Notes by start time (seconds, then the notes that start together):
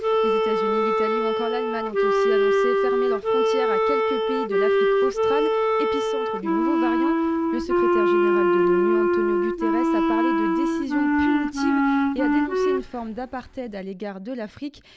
0.00 A4
1.92 G4
3.22 A4
4.48 G4
5.13 A4
6.42 E4
7.66 F4
9.57 E4
10.86 D4
11.52 C#4
12.15 D4
12.47 F#4